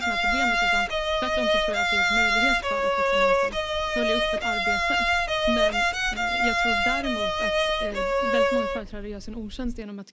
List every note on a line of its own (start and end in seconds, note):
0.00 0.88 F5
0.90 1.73 D#5
1.73 2.61 F5
2.62 3.51 C#5
3.52 4.40 D#5
4.41 5.27 F5
5.27 5.72 D#5
5.72 5.93 F5
5.93 6.15 F#5
6.16 7.03 F5
7.03 7.91 D#5
7.94 8.82 C#5